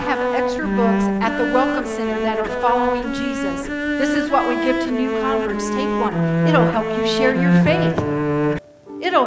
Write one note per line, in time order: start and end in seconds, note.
0.00 0.61 B3
0.62 1.23 G3
1.25 1.83 D4
1.83 2.44 A3
2.47 3.03 B3
3.03 3.64 C#4
3.67 4.28 D4
4.28 4.88 E4
4.88 5.49 A3
5.50 6.11 G#3
6.12 6.73 E3
6.75 7.35 A3
7.35 7.66 F3
7.67 7.96 E3
7.96 8.57 D3